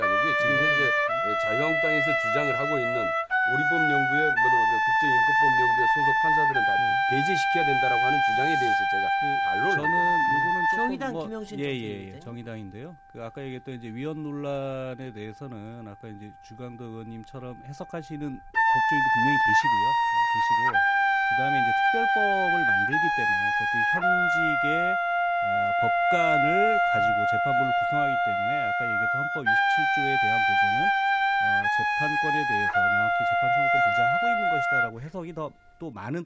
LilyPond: \new Staff \with { instrumentName = "trumpet" } { \time 4/4 \tempo 4 = 55 d''4 e''2 fis''4 | a''2 g''2~ | g''4 a''4 g''2~ | g''1~ |
g''4 a''4 ais''4 g''4~ | g''4 gis''4 f''2~ | f''2. g''4~ | g''4 gis''4 f''2 | }